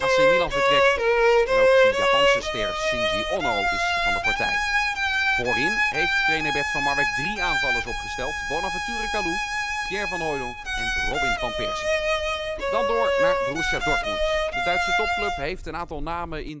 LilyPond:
\new Staff \with { instrumentName = "violin" } { \time 4/4 \tempo 4 = 124 c''4 cis''4 ais'4 c''4 | cis''4 dis''2 f''4~ | f''8. g''16 gis''4~ gis''16 g''4 gis''8.~ | gis''16 g''4 gis''2 g''8.~ |
g''16 gis''2.~ gis''8.~ | gis''2 fis''4 f''8 dis''8~ | dis''2 cis''2 | fis''8 f''8 dis''4 f''2 | }